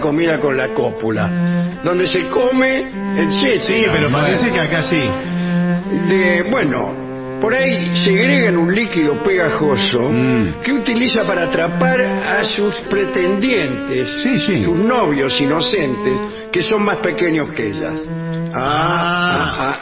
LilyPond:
\new Staff \with { instrumentName = "cello" } { \time 4/4 \tempo 4 = 103 a2 f4 c'4~ | c'4 g4 a4 b4 | c'4 f4 g4 c4~ | c4 f2 ais4 |
a8 g8 a4 ais4 c'4 | f8 g8 a8 ais8 c'4 cis'4 | d'4 a4 b4 gis4 | a2 dis4 e4 | }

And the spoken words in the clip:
comida con la cópula? Donde se come, etcétera. Sí, pero Bueno. parece que acá sí. de, bueno, por ahí segregan un líquido pegajoso Mm. que utiliza para atrapar a sus pretendientes, Sí, sí. sus novios inocentes, que son más pequeños que ellas. Ah, Ah. ah,